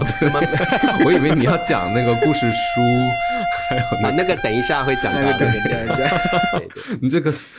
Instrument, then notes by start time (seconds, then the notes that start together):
violin
0.00 G5
1.46 F5
4.37 G5
5.86 F5